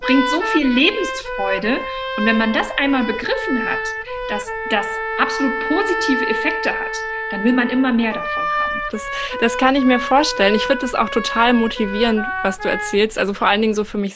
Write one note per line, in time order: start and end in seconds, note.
0.01 0.39 B4
0.39 0.60 A4
0.61 0.81 B4
0.81 1.21 C5
1.23 1.62 B4
1.62 2.82 C5
2.82 3.23 B4
3.24 4.05 A4
4.06 4.45 B4
4.45 8.10 A4
8.10 8.91 D5
8.93 9.29 C#5
9.29 9.70 B4
9.75 10.14 C#5
10.14 10.93 B4
10.93 11.75 C#5
11.75 12.15 B4
12.15 12.55 F#4
12.58 12.99 G#4